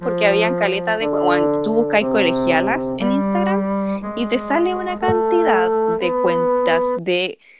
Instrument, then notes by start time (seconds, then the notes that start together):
bassoon
0.00 F3
1.00 D3
1.99 C3
2.99 G3
4.02 G#3
5.00 A3
5.99 B3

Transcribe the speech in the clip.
porque habían caleta de... weón, tú buscáis colegialas en Instagram y te sale una cantidad de cuentas de